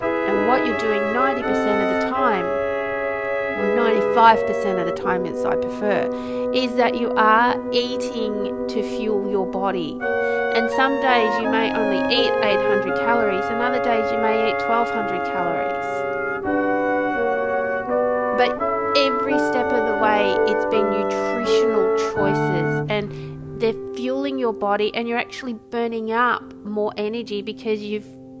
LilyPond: <<
  \new Staff \with { instrumentName = "trumpet" } { \time 4/4 \tempo 4 = 84 e''2 fis''4 e''4~ | e''2. dis''4~ | dis''1~ | dis''2 fis''4 ais''4 |
gis''2 f''2~ | f''2. fis''4~ | fis''4 d''4 e''4 fis''4~ | fis''4 e''2 fis''4 | }
  \new Staff \with { instrumentName = "horn" } { \time 4/4 b'4 cis''4 dis''4 cis''4~ | cis''4 b'4 cis''4 b'4~ | b'1~ | b'2 cis''2 |
dis''8 cis''8 c''4 cis''2~ | cis''2. b'4 | cis''4 b'4 a'2 | b'2 a'2 | }
  \new Staff \with { instrumentName = "trombone" } { \time 4/4 gis'2 a'4 gis'4~ | gis'2 fis'2~ | fis'1~ | fis'2.~ fis'8 f'8 |
dis'4 gis'2.~ | gis'2. fis'4~ | fis'2 e'4 d'4~ | d'2 cis'4 a4 | }
  \new Staff \with { instrumentName = "tuba" } { \time 4/4 e'8 dis'8 cis'4 c'4 cis'4~ | cis'4 gis4 ais4 b4~ | b1~ | b2 ais2 |
c'4 ais8 gis8 cis'2~ | cis'2. d'4 | ais4 b4 cis'4 d'8 cis'8 | b8 a8 g4 a4 d4 | }
>>